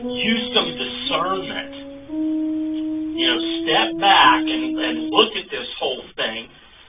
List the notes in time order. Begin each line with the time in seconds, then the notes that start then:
0.00 B3
1.05 C#4
2.08 D#4
3.13 E4
4.21 D#4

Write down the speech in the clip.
use some discernment. You know, step back and, and look at this whole thing